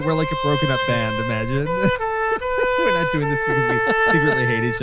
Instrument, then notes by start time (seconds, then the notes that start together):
oboe
0.00 C5
1.65 B4
1.99 A4
2.40 B4
3.21 A4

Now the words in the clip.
we're like a broken up band. Imagine. we're not doing this because we secretly hate each